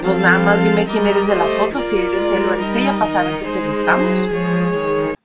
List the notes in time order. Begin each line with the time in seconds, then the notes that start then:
0.00 F3 C4 A4 F5
0.85 G3 G4 A#4 D#5
1.28 A3 C5
1.73 A#3 F4 A#4 D5
2.18 G#3
2.56 G3 D#4 D#5
3.01 D#3
3.42 G#3 G#4 C5
3.87 F#3
4.31 F3 G#3 C#5
4.73 D#3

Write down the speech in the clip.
pues nada más dime quién eres de la foto, si eres él o eres ella, para saber qué te buscamos.